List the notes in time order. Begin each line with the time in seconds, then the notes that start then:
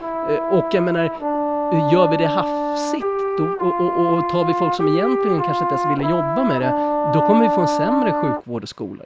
0.00 E4
1.19 D4
2.99 G4
3.58 F4
4.78 G4
5.38 F4
6.01 E4
6.60 D4